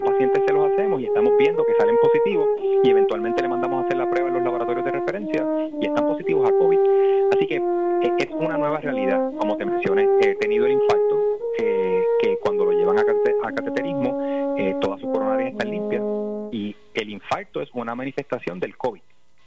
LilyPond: \new Staff \with { instrumentName = "horn" } { \time 4/4 \tempo 4 = 116 g'2 gis'4 ais'4~ | ais'8 gis'8 g'4 f'2~ | f'2 dis'4 d'4 | g'2~ g'8 f'4. |
dis'8 d'8 c'4 dis'8 f'8 g'4 | gis'2 ais'2 | gis'2 cis'2~ | cis'4 c'4 gis2 | }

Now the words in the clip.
pacientes se los hacemos y estamos viendo que salen positivos y eventualmente le mandamos a hacer la prueba en los laboratorios de referencia y están positivos a COVID. Así que eh, es una nueva realidad, como te mencioné, he tenido el infarto, eh, que cuando lo llevan a, a cateterismo, todas sus coronarias están limpias y el infarto es una manifestación del COVID.